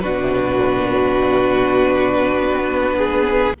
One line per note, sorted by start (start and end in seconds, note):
0.00 2.35 B2
0.00 3.54 D4
0.00 2.96 F#4
0.00 3.53 B4
2.35 3.53 B3
2.97 3.54 G#4